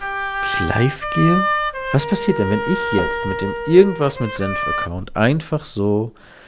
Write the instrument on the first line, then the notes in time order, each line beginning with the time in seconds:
oboe
0.00 G4
1.00 D5
1.73 C5
1.97 A#4
4.15 C5
4.39 D5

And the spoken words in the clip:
ob ich live gehe. Was passiert denn, wenn ich jetzt mit dem Irgendwas mit Senf-Account einfach so